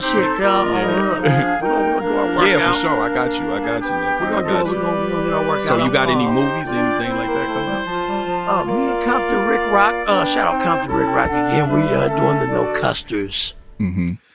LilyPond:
<<
  \new Staff \with { instrumentName = "flute" } { \time 4/4 \tempo 4 = 149 c''4 d''4 dis''4 f''4 | g''4 f''2.~ | f''4. g''4 dis''4 d''8~ | d''2.~ d''8 g''8~ |
g''2.~ g''8 a''8~ | a''4. f''2~ f''8~ | f''4 g''2 a''8 g''8 | fis''4 e''2 d''4 | }
  \new Staff \with { instrumentName = "oboe" } { \time 4/4 g'8 a'8 ais'2 gis'4 | ais'1~ | ais'4 gis'8 g'4. a'8 b'8~ | b'2.~ b'8 c''8~ |
c''8 d''4 c''2~ c''8~ | c''4. d''2~ d''8~ | d''2 c''4 a'4~ | a'4 b'4 a'2 | }
  \new Staff \with { instrumentName = "clarinet" } { \time 4/4 dis'4 f'4 dis'4. d'8 | dis'4 d'2.~ | d'2~ d'8 dis'8 f'8 g'8~ | g'1~ |
g'8 f'4 e'2 f'8~ | f'1~ | f'4 d'4 dis'8 e'16 dis'16 e'4 | d'4. cis'16 b16 cis'4 fis'4 | }
  \new Staff \with { instrumentName = "bassoon" } { \time 4/4 c'4 ais8 gis8 g4 f4 | dis4 ais2.~ | ais4. b4 c'4 g8~ | g2.~ g8 dis'8~ |
dis'8 d,16 d'8. c'8 ais8 a8 g8 f8 | g8 f4 ais2~ ais8~ | ais4 b4 c'4 cis'4 | d'4 g4 a4 d4 | }
>>